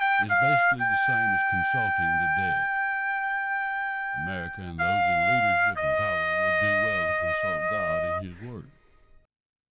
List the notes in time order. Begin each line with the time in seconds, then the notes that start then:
0.00 G5
0.28 F5
0.78 G5
4.78 F5
5.75 D#5